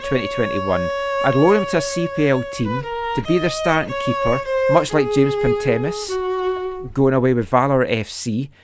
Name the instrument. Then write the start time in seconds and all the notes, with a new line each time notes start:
violin
0.00 C#5
2.64 B4
2.82 A#4
3.25 D#5
3.88 C#5
4.45 C5
4.89 G#4
6.07 F#4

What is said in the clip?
2021. I'd loan him to a CPL team to be their starting keeper, much like James Pantemis going away with Valour FC.